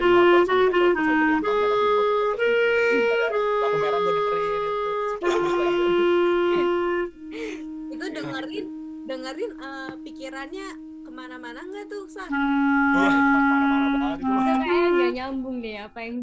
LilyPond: \new Staff \with { instrumentName = "clarinet" } { \time 4/4 \tempo 4 = 127 f'4 fis'8 f'8 dis'4 gis'4~ | gis'4 ais'2 gis'4~ | gis'2. f'4~ | f'2. dis'4~ |
dis'1~ | dis'1~ | dis'2 cis'2~ | cis'2 c'4 f'4 | }